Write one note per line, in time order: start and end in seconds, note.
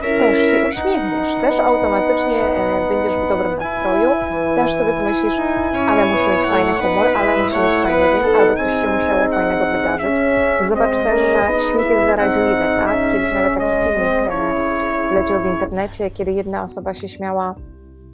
0.00 0.71 C#4
0.00 0.72 E4
0.00 0.74 A#4
0.00 0.71 E5
0.71 3.58 D#4
0.71 1.46 D#4
0.71 5.74 B4
0.71 3.57 F#5
1.47 3.61 B3
3.58 6.78 E4
3.58 4.30 E4
3.58 6.43 G#5
4.30 5.01 E3
5.04 5.36 E4
5.36 5.72 D#4
5.72 6.08 C#4
5.72 6.79 C#5
6.10 6.46 B3
6.43 6.79 A3
6.43 7.14 F#5
6.78 7.15 B3
6.78 7.14 D#4
6.78 7.51 B4
7.14 7.52 G#3
7.14 8.21 E4
7.14 7.50 E5
7.51 7.86 A3
7.51 7.85 C#5
7.51 8.56 F#5
7.85 8.57 B3
7.85 8.21 B4
8.22 10.01 D#4
8.22 8.57 A4
8.56 9.99 C4
8.56 15.71 G#4
8.56 9.27 G#5
9.31 9.98 F#5
9.98 10.72 C#4
9.98 10.69 E5
10.72 11.08 G#3
10.72 11.07 C4
10.72 11.78 D#5
11.08 11.44 A#3
11.08 11.44 C#4
11.44 12.15 B3
11.44 11.80 D#4
11.78 12.13 E4
11.78 12.13 E5
12.13 12.86 C4
12.13 13.20 D#4
12.13 12.86 F#5
12.86 13.57 C#4
12.86 13.58 E5
13.23 13.94 C#4
13.59 14.27 G#3
13.59 14.29 D#5
13.94 14.29 C4
14.27 15.70 C#3
14.27 15.72 E4
14.27 15.72 C#5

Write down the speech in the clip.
też się uśmiechniesz, też automatycznie e, będziesz w dobrym nastroju, też sobie pomyślisz, ale musi mieć fajny humor, ale musi mieć fajny dzień, albo coś się musiało fajnego wydarzyć. Zobacz też, że śmiech jest zaraźliwy, tak? Kiedyś nawet taki filmik e, leciał w internecie, kiedy jedna osoba się śmiała